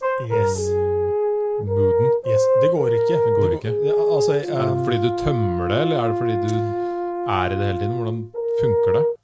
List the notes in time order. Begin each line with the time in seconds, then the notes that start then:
0.01 C5
0.30 A#4
0.55 G#4
1.67 A#4
2.23 C5
2.76 A#4
3.63 G#4
4.43 F4
8.34 A#4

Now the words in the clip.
Yes. Yes. Yes, Det går ikke. Det går ikke. det, altså, er det um, fordi du tømmer det, eller er det fordi du er i det hele tiden? Hvordan funker det?